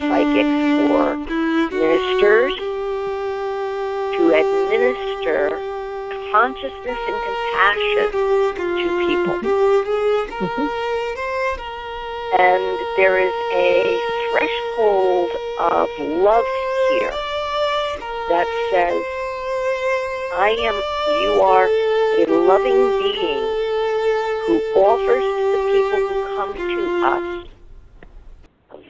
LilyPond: \new Staff \with { instrumentName = "violin" } { \time 4/4 \tempo 4 = 70 d'4. e'8 fis'4 g'4~ | g'1 | ais'4 gis'8 g'8 f'4 g'8 gis'8 | ais'4 c''8 ais'2~ ais'8~ |
ais'2. c''4 | d''4 ais'4 c''2 | d''4 a'4 g'4 a'4~ | a'4 g'2 f'4 | }